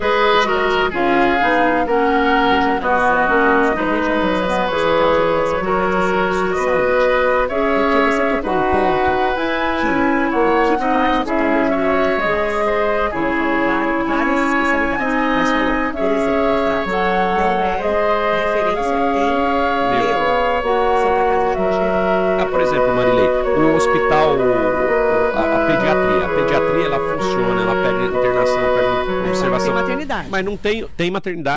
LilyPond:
<<
  \new Staff \with { instrumentName = "flute" } { \time 4/4 \tempo 4 = 64 dis''4 f''4 fis''4 dis''4~ | dis''4 cis''2 dis''4 | e''4 fis''4 gis''4 fis''4 | e''4 dis''4 cis''4 gis''4~ |
gis''4 e''4 fis''4 dis''4 | f''2 fis''4 e''4 | dis''4 cis''4 dis''4 e''8 dis''8 | cis''2 dis''4 cis''4 | }
  \new Staff \with { instrumentName = "oboe" } { \time 4/4 b'8 ais'8 gis'4 ais'4 fis'4 | b'2 ais'4 b'4 | cis''4 b'2 cis''8 dis''8 | gis'8 cis''4 c''8 gis'4 cis''4 |
dis''4 cis''2 c''4 | cis''2. ais'4 | b'4 cis''4 b'2~ | b'4 ais'4 b'4. ais'8 | }
  \new Staff \with { instrumentName = "clarinet" } { \time 4/4 gis'8 fis'8 f'8 dis'8 cis'4 b8 cis'8 | dis'8. b16 gis'4 fis'2 | gis'4 fis'4 e'4. dis'8 | e'8 fis'8 gis'4 e'2 |
dis'4 gis'4 a'4 gis'4~ | gis'2 fis'2~ | fis'2. e'8 fis'8 | gis'4 fis'2. | }
  \new Staff \with { instrumentName = "bassoon" } { \time 4/4 gis4 cis'8 b8 ais4 b8 ais8 | gis8 fis8 e4 fis4 b4 | cis'4 dis'4 e'8 cis'8 ais8 c'8 | cis'4 gis4 cis4 cis'4 |
c'4 cis'4 fis4 gis4 | cis'4. b8 ais4 fis4 | b4 ais4 b8 ais8 gis8 fis8 | e4 fis4 b4 fis4 | }
>>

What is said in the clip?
Porque tivemos reuniões, inclusive, regionalizando, falando sobre a regionalização da Central de Regulação de Ofertas de Serviços de Saúde. Porque você tocou no ponto que o que faz o Hospital Regional de Ferraz? Ele falou várias especialidades, mas falou, por exemplo, a frase: não é referência em neuro. neuro. Santa Casa de Mogi é. Ah, por exemplo, Marilei, o hospital, a, a, pediatria. A pediatria, ela funciona, ela pega internação, pega Mas observação. Mas tem maternidade. Mas não tem, tem maternidade.